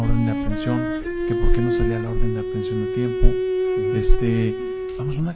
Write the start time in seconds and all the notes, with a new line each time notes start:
0.00 C#4
0.50 D#4
1.03 F4
2.06 F#4